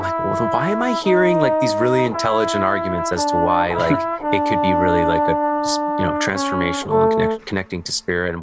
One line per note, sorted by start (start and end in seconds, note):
0.00 1.04 E4
1.04 2.09 D#4
2.13 3.15 E4
3.15 3.68 D4
3.72 4.21 E4
4.21 6.31 D4
6.33 6.86 C#4
6.86 7.39 A3